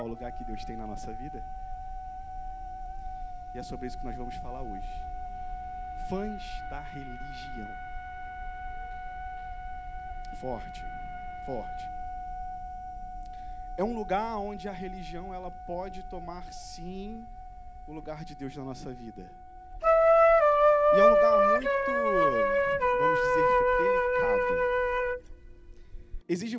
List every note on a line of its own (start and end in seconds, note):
0.00 19.80 F#5
19.82 20.40 E5
20.40 21.60 D5
21.63 22.79 C#5
22.79 25.19 B4